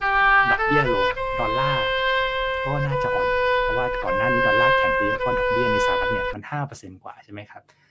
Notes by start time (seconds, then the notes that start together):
0.01 G4
0.57 A4
0.84 B4
1.16 C5
2.90 B4
4.06 C5
5.19 B4